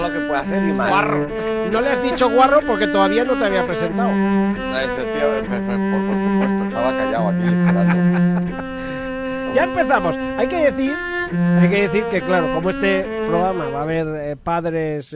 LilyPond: \new Staff \with { instrumentName = "cello" } { \time 4/4 \tempo 4 = 138 d'4 g4 d4 a4 | b4 cis'4 d'4. cis'8 | b8 a8 g4. c'8 b8 a8~ | a8 g2. c'8~ |
c'8 f2. c'8~ | c'1~ | c'4 f'4 f4 ais4 | c'4 cis'4 a4 ais4 | }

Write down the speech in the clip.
lo que pueda ser y más. Guarro. No le has dicho guarro porque todavía no te había presentado. Eso, tío, eh, por, por- por supuesto, estaba callado aquí esperando. Ya empezamos. Hay que decir, hay que decir que claro, como este programa va a haber eh, padres